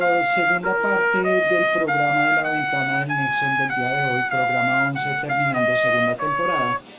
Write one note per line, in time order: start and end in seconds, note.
0.00 0.62 F5
0.63 1.23 A#4
1.23 1.85 D#5
1.87 2.44 F5
2.44 3.06 F#5
3.08 3.69 G#5
3.69 4.30 F#5
4.30 4.91 F5
4.94 5.25 F#5
5.28 5.54 F5
5.54 6.15 D#5
6.18 6.80 C#5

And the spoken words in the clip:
segunda parte del programa de la ventana del Nixon del día de hoy, programa 11 terminando segunda temporada,